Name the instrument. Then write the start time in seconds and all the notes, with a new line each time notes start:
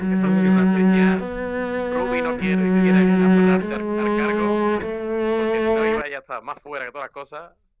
cello
0.00 F#3
1.19 B3
2.40 F#3
3.61 G#3
4.81 A3